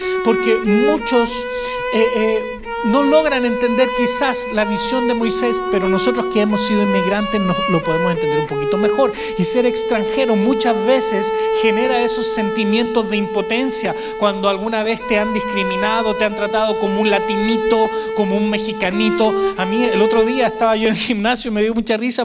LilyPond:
\new Staff \with { instrumentName = "violin" } { \time 4/4 \tempo 4 = 92 fis'4 gis'8 ais'8 b'2 | ais'4 b'2 ais'4 | fis'2 b'4 cis''4 | b'8 a'8 gis'4 a'2~ |
a'1~ | a'2. b'4~ | b'4 a'2.~ | a'4 f'8 g'8 a'2 | }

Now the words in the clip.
porque muchos... Eh, eh, no logran entender quizás la visión de Moisés, pero nosotros que hemos sido inmigrantes lo podemos entender un poquito mejor. Y ser extranjero muchas veces genera esos sentimientos de impotencia cuando alguna vez te han discriminado, te han tratado como un latinito, como un mexicanito. A mí el otro día estaba yo en el gimnasio y me dio mucha risa